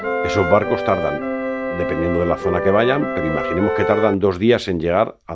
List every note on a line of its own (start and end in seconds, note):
0.00 0.60 A3
0.00 0.59 C4
0.00 0.62 C5
0.00 0.60 F5
0.60 1.18 B3
0.60 3.58 G4
0.60 1.21 D5
0.60 1.20 G5
1.18 2.37 C4
1.18 2.39 C5
1.18 2.39 E5
2.39 2.96 G3
2.39 2.97 B4
2.39 3.01 D5
2.96 3.26 C4
2.96 4.14 C5
2.96 3.59 E5
3.26 3.56 B3
3.58 4.14 A3
3.58 4.14 A4
3.58 4.14 F#5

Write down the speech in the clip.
Esos barcos tardan, dependiendo de la zona que vayan, pero imaginemos que tardan dos días en llegar a